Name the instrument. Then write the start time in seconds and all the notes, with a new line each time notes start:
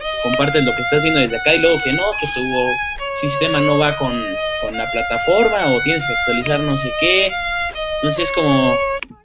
violin
0.00 D#5
0.41 F5
1.29 F#5
2.12 G#5
2.98 C#5
3.85 D#5
4.73 F5
5.58 F#5
5.99 F5
6.42 D#5
7.29 F5
7.74 D#5
8.17 C#5